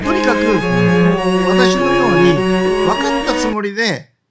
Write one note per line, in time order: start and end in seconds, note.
0.00 0.61 G#3
0.00 0.58 D#4
0.00 0.60 C5
0.00 1.17 G#5
0.58 1.17 F3
0.58 1.16 G#4
0.58 3.53 C#5
1.16 1.76 F#3
1.16 1.75 F#4
1.16 1.75 A#5
1.77 2.35 C#3
1.77 2.36 F4
1.77 2.37 G#5
2.35 2.64 F#3
2.35 2.94 F#4
2.35 3.53 A#5
2.67 2.95 G#3
2.95 3.24 A#3
2.95 3.22 C#4
3.22 3.53 B3
3.22 3.51 D#4